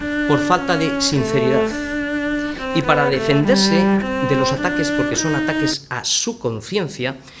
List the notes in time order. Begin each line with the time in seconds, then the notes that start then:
0.00 D4
0.56 C#4
1.14 A3
1.70 D4
2.58 C4
2.84 B3
3.15 A3
3.43 G3
4.01 C4
4.57 D4
5.17 D#4